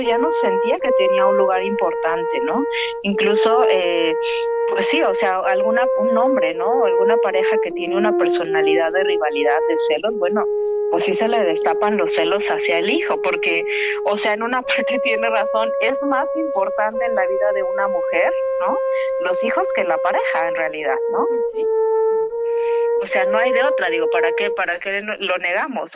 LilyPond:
\new Staff \with { instrumentName = "horn" } { \time 4/4 \tempo 4 = 78 ais'4 c''4 ais'2 | a'4 ais'2 c''4~ | c''8 ais'4 a'8 f'4 g'8 gis'8 | ais'4 gis'2.~ |
gis'2. cis''4~ | cis''2 c''2~ | c''2. ais'4 | a'4 ais'4 c''4 ais'4 | }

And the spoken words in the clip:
ya no sentía que tenía un lugar importante, ¿no? Incluso eh, pues sí, o sea, alguna un hombre, ¿no? Alguna pareja que tiene una personalidad de rivalidad, de celos, bueno, pues sí se le destapan los celos hacia el hijo, porque, o sea, en una parte tiene razón, es más importante en la vida de una mujer, ¿no? Los hijos que la pareja, en realidad, ¿no? Sí. O sea, no hay de otra, digo, ¿para qué, para qué lo negamos?